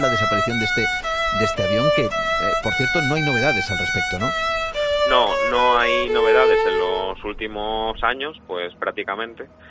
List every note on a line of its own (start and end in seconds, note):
0.00 0.49 E5
0.49 1.01 F#5
1.03 1.56 E5
1.56 2.09 D5
2.10 2.62 E5
2.62 3.15 F#5
3.15 3.66 G5
3.66 4.19 F#5
4.19 4.72 E5
4.73 5.26 D5
5.27 5.52 C#5
5.52 5.79 B4
5.80 6.06 C#5
6.07 7.12 A4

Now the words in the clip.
la desaparición de este de este avión que, eh, por cierto, no hay novedades al respecto, ¿no? No, no hay novedades en los últimos años, pues prácticamente